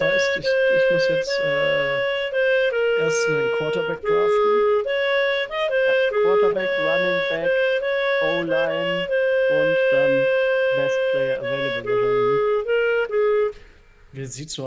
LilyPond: \new Staff \with { instrumentName = "clarinet" } { \time 4/4 \tempo 4 = 142 cis''4 c''2 cis''4~ | cis''4. c''4 ais'4.~ | ais'4. gis'2 cis''8~ | cis''4 dis''8 c''4 gis'4 cis''8~ |
cis''4. c''4 cis''4. | c''8 cis''4 c''2~ c''8~ | c''2. cis''4 | gis'2 ais'4 gis'4 | }